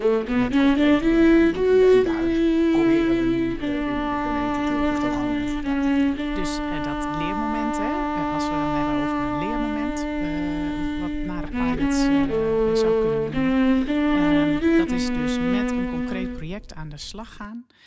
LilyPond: \new Staff \with { instrumentName = "viola" } { \time 4/4 \tempo 4 = 117 a8 b8 cis'8 d'8 e'4 fis'4 | e'2. d'4~ | d'2. cis'4 | d'1~ |
d'1~ | d'2~ d'8 b8 cis'4 | a2 c'4 d'4~ | d'8 e'8 b2. | }